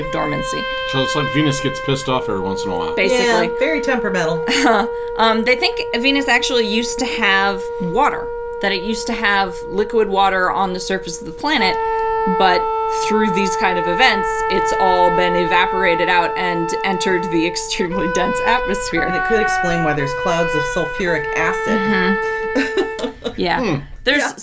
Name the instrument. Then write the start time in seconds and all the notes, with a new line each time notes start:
oboe
0.00 C5
2.08 A#4
11.56 A4
17.89 B4
18.94 F#4
19.97 B4
21.05 A4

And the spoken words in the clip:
of dormancy. So it's like Venus gets pissed off every once in a while. Basically, Yeah, very temperamental. um, they think Venus actually used to have water, that it used to have liquid water on the surface of the planet, but through these kind of events, it's all been evaporated out and entered the extremely dense atmosphere. and it could explain why there's clouds of sulfuric acid. Mm-hmm. Yeah. Hmm. There's